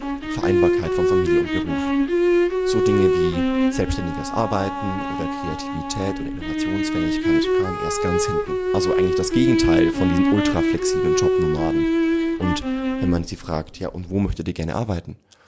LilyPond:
\new Staff \with { instrumentName = "viola" } { \time 4/4 \tempo 4 = 145 cis'8 dis'8 f'4 fis'4 f'8 dis'8 | cis'4 f'4 fis'2 | c'4 cis'2.~ | cis'2.~ cis'8 dis'8~ |
dis'4. e'8 fis'8 gis'4.~ | gis'8 fis'2 e'4. | cis'4 d'8 e'8 fis'2 | e'2 d'8 c'4. | }